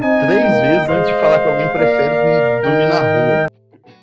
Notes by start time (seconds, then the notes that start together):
0.00 C4 D#4 D#5 G#5
0.43 A#3 G5
0.87 G#3 C5 F5
1.75 A#3 A#4 D5
2.62 D#3 D#5 G5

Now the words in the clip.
três vezes antes de falar que alguém prefere dormir na rua.